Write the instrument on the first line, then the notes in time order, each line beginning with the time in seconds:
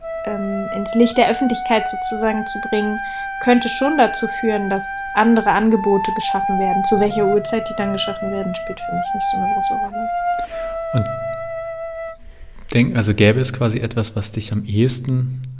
flute
0.00 E5
1.12 F#5
2.27 G5
5.68 A5
6.22 G5
7.09 F5
7.35 E5
8.77 F5
9.04 G5
9.91 F5
10.48 E5